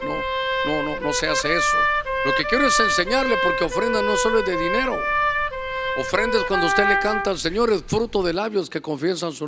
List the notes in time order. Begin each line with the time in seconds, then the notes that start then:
0.00 C5
1.00 B4
1.25 C5
1.42 D5
2.04 C5
2.42 D5
3.06 C5
3.70 B4
4.51 C5
4.90 D5
5.50 C5
6.13 B4
6.51 G4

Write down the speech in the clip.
No, no, no, no se hace eso. Lo que quiero es enseñarle, porque ofrenda no solo es de dinero. Ofrenda es cuando usted le canta al Señor, es fruto de labios que confiesan su